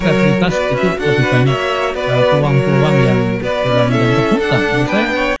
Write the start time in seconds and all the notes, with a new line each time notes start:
0.00 F#3 F#4 A#4 C#5
0.47 B3 B4 D5
0.72 C#4 E5
0.98 D4 A4 F#5
1.21 B4
1.45 A#3 C#5 E5
1.94 B3 B4 D5
2.42 F#3 A#4 C#5
3.42 B3 B4 D5
3.66 C#4
3.88 E4 A4 E5
4.38 D4 F#5
4.85 B3 B4 G5
5.15 C#5